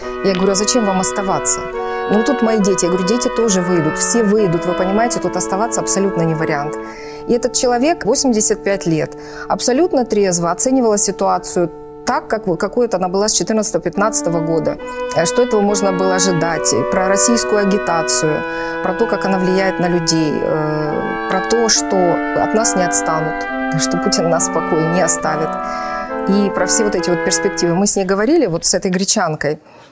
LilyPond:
<<
  \new Staff \with { instrumentName = "flute" } { \time 4/4 \tempo 4 = 69 dis''4. e''8 fis''4 dis''4~ | dis''4 e''4 cis''2 | fis''1~ | fis''1~ |
fis''2. d''4 | dis''4 gis''2. | g''4 f''2 e''4 | d''2 c''4 b'4 | }
  \new Staff \with { instrumentName = "oboe" } { \time 4/4 b'2 cis''4 b'4 | a'4 b'4 a'2~ | a'1~ | a'1~ |
a'4 b'4 cis''4 b'4~ | b'1 | cis''4 a'4 g'2 | a'4 e'4. fis'8 gis'4 | }
  \new Staff \with { instrumentName = "clarinet" } { \time 4/4 fis'1~ | fis'4 e'2. | d'1~ | d'1~ |
d'2 cis'4 fis'4~ | fis'4 e'2.~ | e'4 d'2 c'4~ | c'4 b4 c'8 d'8 e'4 | }
  \new Staff \with { instrumentName = "bassoon" } { \time 4/4 b,4 b4 ais4 b4 | fis4 gis4 a2 | d1~ | d1 |
d'4 b4 ais4 b4 | b,4 e2. | a4 d'4 b4 c'4 | fis8 e8 fis8 gis8 a4 e4 | }
>>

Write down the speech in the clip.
Я говорю, а зачем вам оставаться? Ну, тут мои дети. Я говорю, дети тоже выйдут, все выйдут, вы понимаете, тут оставаться абсолютно не вариант. И этот человек, 85 лет, абсолютно трезво оценивала ситуацию так, как какой-то она была с 14-15 года. Э, что этого можно было ожидать? Про российскую агитацию, про то, как она влияет на людей, э, про то, что от нас не отстанут, что Путин нас в покое не оставит. И про все вот эти вот перспективы. Мы с ней говорили, вот с этой гречанкой,